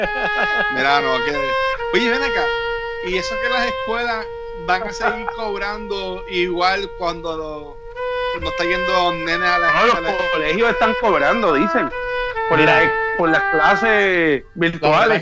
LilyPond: \new Staff \with { instrumentName = "oboe" } { \time 4/4 \tempo 4 = 136 gis'2 ais'4 c''4 | ais'2. c''4~ | c''4 ais'2.~ | ais'1~ |
ais'2 b'4 c''4~ | c''4 d''4. c''4. | b'4 c''4 e'4 b'4 | a'2 g'2 | }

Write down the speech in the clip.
Mira, no, que. Oye, ven acá. Y eso que las escuelas van a seguir cobrando igual cuando lo- no está yendo nenes a la No, los colegios están cobrando, dicen. Por, la- por las clases virtuales.